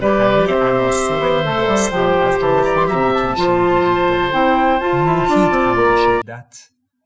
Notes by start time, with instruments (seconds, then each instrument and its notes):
0.00 bassoon G3, clarinet G4, oboe B4, flute D5
0.47 bassoon C4, oboe C5, flute E5
1.19 bassoon B3
1.43 bassoon A3, clarinet A4
1.67 bassoon G3
1.90 bassoon F3, clarinet G4, flute G5
2.39 bassoon E3, flute A5
2.64 oboe D5, flute A#5
2.75 flute C6
2.87 bassoon C3, oboe E5, flute A#5
3.13 flute A5
3.36 bassoon F3, clarinet F4, oboe C5
4.31 bassoon C4, clarinet E4, flute G5
4.79 bassoon F4, clarinet F4, flute A5
5.04 bassoon E4
5.28 bassoon D4, oboe D5
5.50 bassoon C4
5.75 bassoon A#3, flute A#5